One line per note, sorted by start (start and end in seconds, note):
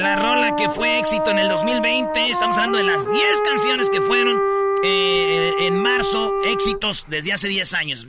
0.00 0.76 D4
0.77 2.29 D#4
2.30 2.66 F4
2.66 3.04 G4
3.04 3.77 G#4
3.77 6.81 G4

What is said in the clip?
La rola que fue éxito en el 2020. Estamos hablando de las 10 canciones que fueron eh, en marzo, éxitos desde hace 10 años.